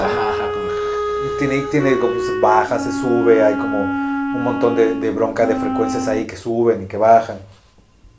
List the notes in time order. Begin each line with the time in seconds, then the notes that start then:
0.00 G#4
1.76 F#4
2.66 C#4
5.37 C4